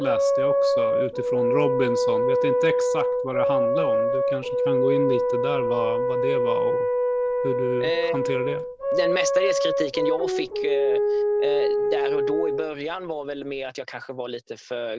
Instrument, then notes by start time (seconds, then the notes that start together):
horn
0.00 C#5
1.13 B4
3.31 C#5
4.42 B4
8.79 C#5
9.93 B4
10.19 F#4
10.51 G#4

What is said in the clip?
läste jag också utifrån Robinson. Vet inte exakt vad det handlar om. Du kanske kan gå in lite där vad, vad det var och hur du eh, hanterar det? Den mestadels kritiken jag fick eh, eh, där och då i början var väl mer att jag kanske var lite för